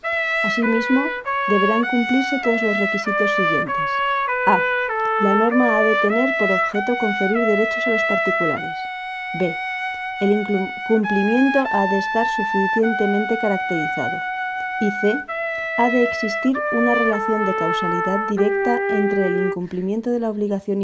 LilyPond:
\new Staff \with { instrumentName = "trumpet" } { \time 4/4 \tempo 4 = 98 e''4 b'4 cis''4 fis''4 | e''4 d''4 cis''4 b'4 | a'4 d''4 e''4 fis''4 | e''2 fis''2~ |
fis''2 gis''4 a''4~ | a''4 fis''2.~ | fis''4 e''2 d''4 | a'2 g'2 | }